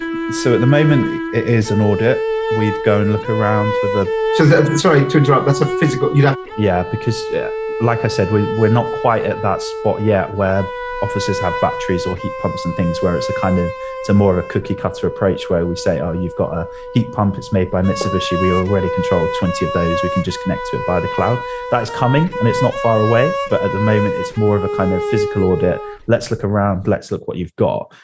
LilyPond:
\new Staff \with { instrumentName = "violin" } { \time 4/4 \tempo 4 = 74 e'2 a'2 | b'4 a'8 e'8 fis'2 | a'1~ | a'4 b'2 c''4~ |
c''2 b'2~ | b'2 cis''4 b'4 | cis''4 b'2 ais'8 b'8 | cis''4 b'4 gis'2 | }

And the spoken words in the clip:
so at the moment it is an audit. We'd go and look around with a. So that, sorry to interrupt. That's a physical. You have. Yeah, because uh, like I said, we we're not quite at that spot yet where offices have batteries or heat pumps and things where it's a kind of it's a more of a cookie cutter approach where we say oh you've got a heat pump it's made by mitsubishi we already control 20 of those we can just connect to it via the cloud. That is coming and it's not far away but at the moment it's more of a kind of physical audit. Let's look around let's look what you've got.